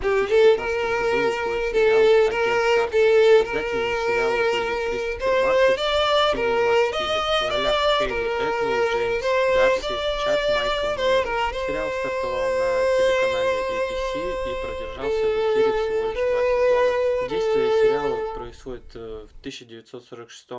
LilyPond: \new Staff \with { instrumentName = "violin" } { \time 4/4 \tempo 4 = 104 g'8 a'8 ais'2 a'4 | ais'4 a'4 ais'2~ | ais'4 c''4 d''4 ais'4 | dis''4 d''4 ais'2 |
c''4 d''2 c''8 ais'8 | c''1~ | c''2 a'2 | b'2 a'2 | }